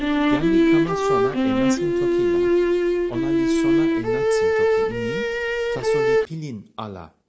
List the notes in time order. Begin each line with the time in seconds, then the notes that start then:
0.00 D4
0.41 E4
0.87 G4
1.33 C4
1.77 F4
3.14 E4
4.03 A4
4.91 A#4
5.82 A4